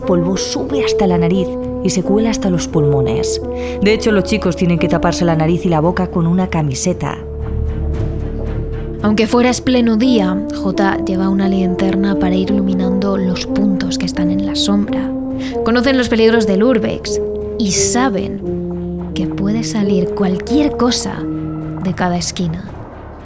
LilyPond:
\new Staff \with { instrumentName = "tuba" } { \time 4/4 \tempo 4 = 88 c'8 b8 a4 b4 c'4 | a4 b4 cis'4 d'4 | a1~ | a2~ a8. d'4 e'16~ |
e'8. f'8 e'8 d'8 c'8 b4 c'16~ | c'8. d'4 c'4 ais4 a16~ | a4 gis4 g4 f4 | dis4 gis4 ais4 dis4 | }